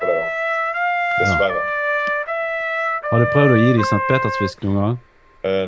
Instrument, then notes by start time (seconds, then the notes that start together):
trumpet
0.00 E5
0.74 F5
1.48 D5
2.26 E5
3.02 D5
3.78 C5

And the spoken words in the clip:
på det, da. Dessverre. Har du prøvd å gi dem St. Petersfisk noen gang? Uh,